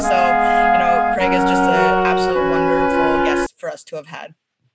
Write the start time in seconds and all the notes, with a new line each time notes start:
0.00 G#3 B3 G#4 F5
1.15 F#3 C#4 A#4 F#5
1.73 F#4
2.33 C#4 B4 G#5
2.89 F4